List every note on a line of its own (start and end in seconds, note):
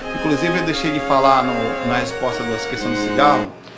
0.00 0.69 C4
0.00 2.08 G#4
0.00 0.70 D#5
0.00 0.71 G#5
0.71 1.41 C#4
0.71 2.78 C#5
0.71 2.09 F5
1.42 2.08 C4
2.08 2.77 A#3
2.08 2.77 A#4
2.08 3.45 F#5
2.77 3.45 G#3
2.77 3.45 D#4
2.77 3.45 C5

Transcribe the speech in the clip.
Inclusive, eu deixei de falar no, na resposta da questão do cigarro